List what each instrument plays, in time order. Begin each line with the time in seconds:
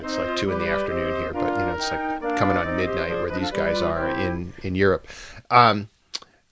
0.00 bassoon C4, clarinet D#4, oboe C5, flute D#5
0.23 clarinet F4
0.44 bassoon G3, clarinet G4, oboe B4, flute D5
0.87 bassoon C4, oboe C5, flute D#5
1.32 bassoon D4, clarinet F4, oboe A#4, flute F5
1.76 bassoon D#4, clarinet D#4, flute G5
2.20 bassoon A#3, clarinet D4, oboe D5, flute F5
2.40 bassoon B3
2.62 bassoon C4, clarinet D#4, flute D#5
2.84 clarinet G4, oboe C5
3.06 bassoon F3, clarinet G#4, flute D5
3.28 clarinet D4, oboe B4, flute D#5
3.40 oboe A4, flute F5
3.49 bassoon G3, clarinet G4, oboe B4, flute D5
3.71 clarinet F4
3.93 bassoon C3, clarinet E4, oboe G4, flute C5